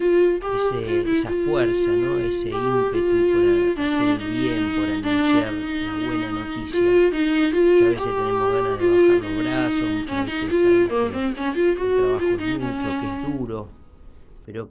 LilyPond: \new Staff \with { instrumentName = "viola" } { \time 4/4 \tempo 4 = 143 f'4 g'4 f'8 e'8 f'4~ | f'2 g'4 f'4~ | f'4 d'4 dis'2 | d'4 dis'2. |
f'4 dis'4 f'4 g'4~ | g'4 f'4 dis'2 | cis'8 dis'8 f'4 ais8 c'8 cis'8 f'8 | fis'4 f'8 dis'8 cis'2 | }